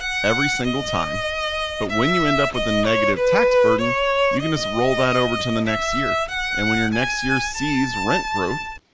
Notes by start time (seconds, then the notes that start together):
0.00 F#5
0.63 D#5
1.89 E5
2.54 D#5
2.84 C#5
3.16 B4
3.78 C#5
4.39 D#5
5.66 E5
6.28 F#5
6.91 G#5
7.53 A5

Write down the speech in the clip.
every single time. But when you end up with a negative tax burden, you can just roll that over to the next year. And when your next year sees rent growth,